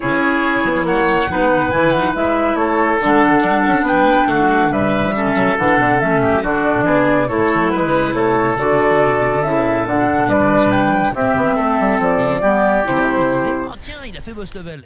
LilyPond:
<<
  \new Staff \with { instrumentName = "flute" } { \time 4/4 \tempo 4 = 140 cis''2 fis''2 | gis''8 fis''8 e''4 cis''4 fis''4~ | fis''4 g''4 fis''4 e''4~ | e''4 fis''4 e''4 d''4~ |
d''4 cis''4 b'4 cis''4 | d''2 e''4 fis''4 | d''4 g''4 e''2 | d''2 c''2 | }
  \new Staff \with { instrumentName = "oboe" } { \time 4/4 gis'2 cis''4 b'4~ | b'2 a'2~ | a'4 b'4 fis'4 b'4 | a'2~ a'8 g'8 fis'4 |
gis'4 a'4 b'4 a'4~ | a'1 | b'2 g'4 a'4~ | a'4 g'2. | }
  \new Staff \with { instrumentName = "clarinet" } { \time 4/4 e'2. dis'4 | e'8 dis'8 e'2 d'4~ | d'1 | cis'4 d'4 cis'4 d'4~ |
d'4 e'2. | fis'2 e'4 d'4~ | d'2 c'2~ | c'4 b4 e'2 | }
  \new Staff \with { instrumentName = "bassoon" } { \time 4/4 cis'4. b8 ais4 b4 | e4 gis4 a4 d4 | d'8 cis'8 b4 a4 g4~ | g8 fis8 e8 d8 a4 d4 |
b4 a4 gis4 a4 | d2 cis4 d4 | g2 c'8 b8 a8 g8 | f4 g4 c2 | }
>>